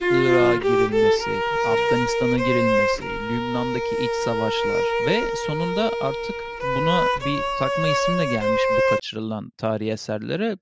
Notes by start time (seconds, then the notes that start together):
0.00 F4
0.61 G4
0.91 A4
1.19 A#4
2.37 C5
3.00 A#4
6.60 B4
7.20 C#5
8.40 C5